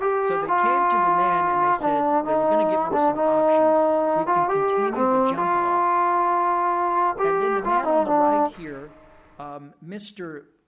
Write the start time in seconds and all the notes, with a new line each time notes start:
0.00 G4
0.48 F4
1.80 D4
2.24 D#4
2.92 D4
3.14 D#4
4.26 F4
4.48 G4
4.95 C4
5.36 F4
7.18 G4
7.64 F4
7.84 D#4
8.06 D4